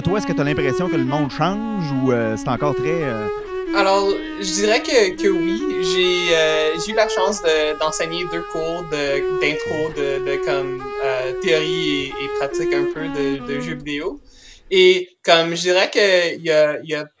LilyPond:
\new Staff \with { instrumentName = "viola" } { \time 4/4 \tempo 4 = 139 cis'4 fis'4 e'8 d'8 cis'4~ | cis'2 fis'4 gis'4 | fis'8 e'8 dis'2. | e'4 fis'4 gis'2 |
a'4 gis'2.~ | gis'4 fis'4 ais'4 fis'4~ | fis'4 gis'4 fis'2 | gis'4 f'4 cis'4 b4 | }